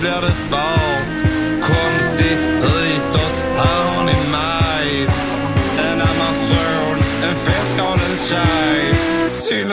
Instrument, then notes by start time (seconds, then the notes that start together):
cello
0.00 C#4
0.25 D#4
0.54 F4
1.06 D#4
1.59 F4
2.11 D#4
2.66 C#4
3.22 C4
4.26 C#4
8.25 D#4
8.76 E4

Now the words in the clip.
blir det fart. Kom se hitåt, här har ni mig. En amazon, en festgalen tjej. Synd